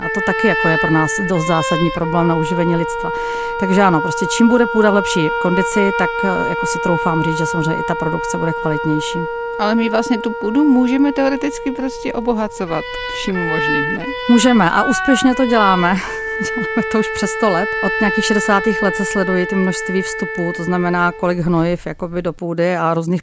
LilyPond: \new Staff \with { instrumentName = "oboe" } { \time 4/4 \tempo 4 = 90 a'2 c''4 ais'4~ | ais'1~ | ais'1~ | ais'1~ |
ais'2. b'4 | a'4 b'4 fis'4 b'4 | a'1~ | a'1 | }